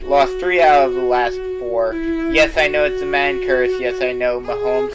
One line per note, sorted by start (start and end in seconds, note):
0.01 1.91 F#4
1.91 2.51 E4
2.56 4.44 F#4
4.44 4.92 G#4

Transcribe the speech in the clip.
Lost three out of the last four. Yes, I know it's a man curse. Yes, I know Mahomes